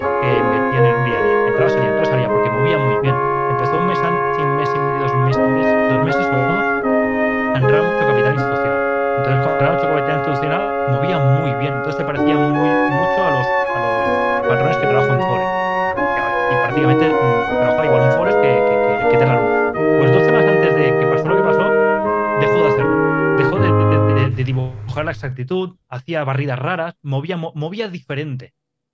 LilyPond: <<
  \new Staff \with { instrumentName = "trumpet" } { \time 4/4 \tempo 4 = 79 cis''2. c''4 | cis''2. dis''4 | f''4 dis''4 gis''4 f''4~ | f''1 |
fis''8 gis''8 a''4 gis''4 fis''4 | ais''4 gis''4 fis''2 | f''2 dis''2 | ais'4 c''4 ais'4 gis'4 | }
  \new Staff \with { instrumentName = "horn" } { \time 4/4 gis'4 ais'2 gis'4~ | gis'1~ | gis'2 c''4 cis''4~ | cis''1 |
a'8 b'8 cis''2.~ | cis''4. b'8 ais'4 dis''8 cis''8 | b'4 ais'8 gis'8 g'2 | ais'4 gis'4. g'8 dis'4 | }
  \new Staff \with { instrumentName = "trombone" } { \time 4/4 f'2 dis'2 | f'2. dis'4 | cis'4 dis'4 gis'2~ | gis'1 |
fis'2 f'4 fis'4~ | fis'4 f'4 fis'8 f'8 dis'4~ | dis'4 d'4 ais2 | dis'2 cis'4 c'4 | }
  \new Staff \with { instrumentName = "tuba" } { \time 4/4 cis'8 c'8 ais8 gis8 g4 gis4 | cis2. c'4 | cis'4 c'4 gis4 cis'4~ | cis'1 |
d'4 cis'4. b8 ais8 gis8 | fis4 cis'4 dis'8 cis'8 b8 ais8 | gis4 ais4 dis2 | g4 gis4 dis4 gis,4 | }
>>